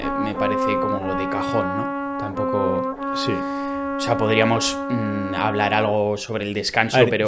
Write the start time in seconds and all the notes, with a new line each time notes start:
0.00 C#4
0.35 C4
1.01 C#4
2.33 C4
2.96 C#4